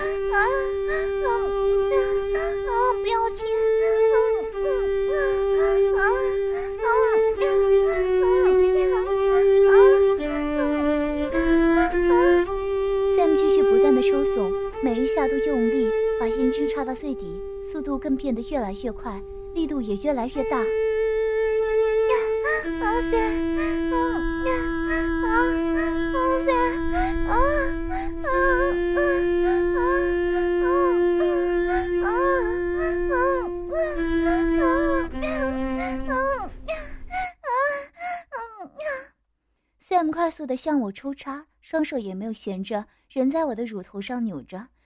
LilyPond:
\new Staff \with { instrumentName = "viola" } { \time 4/4 \tempo 4 = 53 g'2. a'4 | g'2 a'8 g'8 fis'4 | g'4 d'4 e'8 f'8 g'4~ | g'4 a'2 g'4~ |
g'2 a'2 | e'1~ | e'4 f'2.~ | f'2 e'4 c'4 | }